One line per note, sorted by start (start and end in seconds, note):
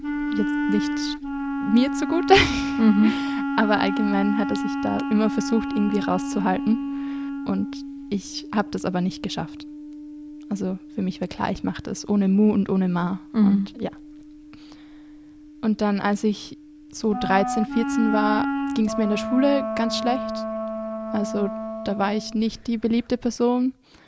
0.00 1.18 D4
1.20 8.23 C#4
8.23 17.05 D4
17.08 17.66 B3
17.66 18.83 C#4
18.83 22.36 A3